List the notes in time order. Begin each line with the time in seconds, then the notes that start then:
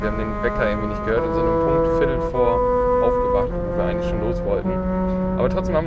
0.00 G#3
1.14 E3
2.32 B3
3.49 F3
4.62 F#3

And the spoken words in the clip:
wir haben den Wecker irgendwie nicht gehört und sind um Punkt Viertel vor aufgewacht, wo wir eigentlich schon los wollten. Aber trotzdem haben